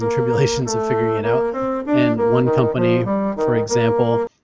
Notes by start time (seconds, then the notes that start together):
0.00 A#3
0.65 A3
1.22 A#3
1.53 C4
1.86 D4
2.17 A#3
2.43 D#3
2.76 F3
3.04 G3
3.35 D#3
3.68 A#3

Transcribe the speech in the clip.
and tribulations of figuring it out. And one company, for example,